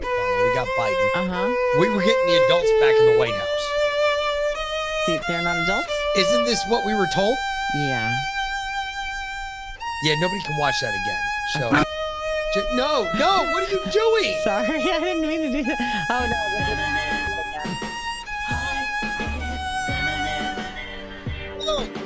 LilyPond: \new Staff \with { instrumentName = "violin" } { \time 4/4 \tempo 4 = 92 b'4 c''4 b'4 c''4 | a'4 d''2 dis''4 | f''4 d''4 g''2~ | g''2. ais''4 |
gis''2 dis''2 | e''4 dis''2. | gis''2. ais''4 | gis''4.~ gis''16 fis''2~ fis''16 | }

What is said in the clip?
Obama, we got Biden, Uh huh. we were getting the adults back in the White House. They're not adults? Isn't this what we were told? Yeah. Yeah, nobody can watch that again. So, J- no, no, what are you doing? Sorry, I didn't mean to do that. Oh no, this is again. No,